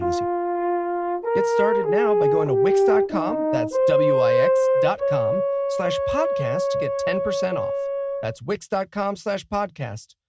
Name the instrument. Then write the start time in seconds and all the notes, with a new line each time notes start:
horn
0.00 F4
1.23 A#4
1.84 G#4
2.47 G4
3.10 D#4
3.71 C5
4.98 C#5